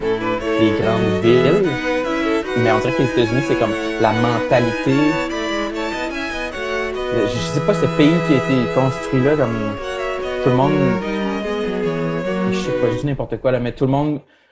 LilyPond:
<<
  \new Staff \with { instrumentName = "violin" } { \time 4/4 \tempo 4 = 147 a'8 b'8 cis''4 dis''4 e''4 | fis''4 e''4 fis''4 gis''4~ | gis''4 fis''2 gis''4 | a''4 b''4 a''4 gis''4 |
fis''4 dis''4 e''2~ | e''1 | fis''8 e''8 dis''4 cis''4 dis''4~ | dis''4 cis''2 b'4 | }
  \new Staff \with { instrumentName = "violin" } { \time 4/4 e'4 a'2 gis'4 | b'4. a'8 b'2 | cis''2 b'2 | cis''4 d''4 cis''8 dis''8 e''8 dis''8 |
cis''4 b'2.~ | b'2. cis''4~ | cis''4. b'8 ais'2 | gis'2 fis'2 | }
  \new Staff \with { instrumentName = "viola" } { \time 4/4 cis'8 d'8 e'4 fis'4 b4 | dis'4 e'4 fis'4 e'4~ | e'2 dis'4 e'4~ | e'1 |
fis'2 gis'2~ | gis'1 | fis'2. dis'8 cis'8 | b2 ais4 dis'4 | }
  \new Staff \with { instrumentName = "cello" } { \time 4/4 a,4 a8 gis8 fis4 e4 | b4 cis'4 dis'4 e'8 dis'8 | cis'8 b8 a4 b4 e'8 dis'8 | cis'8 b8 a8 gis8 a8 b8 cis'8 b8 |
a4 b4 e2~ | e2 e'4 cis'4 | ais4 b4 fis4 g4 | gis8 fis8 e4 fis4 b,4 | }
>>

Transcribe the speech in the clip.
les grandes villes, mais on dirait que les États-Unis, c'est comme la mentalité. Je sais pas, ce pays qui a été construit là, comme tout le monde. Je sais pas, je dis n'importe quoi là, mais tout le monde